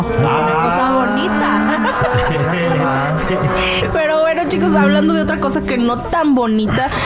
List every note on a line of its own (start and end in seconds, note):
0.00 0.64 A#3
0.67 1.29 C4
1.29 1.93 D4
1.93 2.56 B3
2.57 3.20 C4
3.20 4.47 F#3
4.50 5.77 G3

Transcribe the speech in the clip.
Una cosa bonita. Pero bueno, chicos, hablando de otra cosa que no tan bonita,